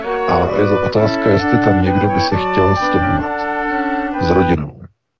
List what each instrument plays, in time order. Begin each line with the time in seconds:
0.00 bassoon A#3, clarinet F#4, oboe C#5, flute F#5
0.46 bassoon B3, oboe B4, flute D5
0.94 bassoon C#4, clarinet E4, oboe A4, flute E5
1.37 clarinet D4, bassoon D4, flute F#5
1.84 bassoon B3, oboe B4, flute G5
2.06 clarinet E4, oboe C#5
2.30 bassoon F#3, clarinet F#4, oboe D5, flute A5
2.75 bassoon B3, clarinet D4, flute G5
2.99 bassoon C#4
3.20 bassoon D4, oboe A4, flute F#5
3.69 bassoon C#4
4.11 bassoon B3, oboe B4, flute G5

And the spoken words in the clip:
A je to otázka, jestli tam někdo by se chtěl stěhovat s rodinou